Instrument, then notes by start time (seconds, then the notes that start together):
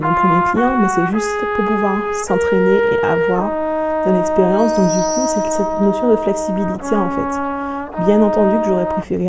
trombone
0.02 F4
0.56 F#4
1.13 G#4
2.26 A#4
3.39 D#4
6.78 C#4
7.92 D#4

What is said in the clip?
nos premiers clients, mais c'est juste pour pouvoir s'entraîner et avoir de l'expérience. Donc du coup, c'est cette notion de flexibilité en fait. Bien entendu que j'aurais préféré